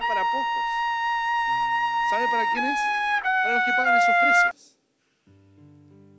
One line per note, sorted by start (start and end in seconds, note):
0.00 2.56 A#5
2.56 3.20 G#5
3.23 3.85 F#5
3.85 4.50 F5